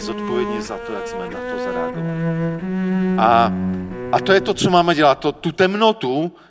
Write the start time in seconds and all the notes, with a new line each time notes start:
0.00 G#3
0.66 A#3
1.32 B3
1.93 E3
2.61 F#3
3.25 F#2
3.90 B2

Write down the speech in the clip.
zodpovědní za to, jak jsme na to zareagovali. A, a to je to, co máme dělat. To, tu temnotu